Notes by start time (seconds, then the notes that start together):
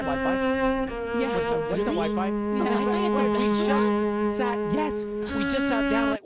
0.00 C4
0.88 A#3
1.76 G#3
5.29 C#4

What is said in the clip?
Wi-Fi? yeah, What's the, what's the Wi-Fi? Yeah. Like, Wi-Fi "Wait, at the wait, we just sat. Yes, we just sat down. Like,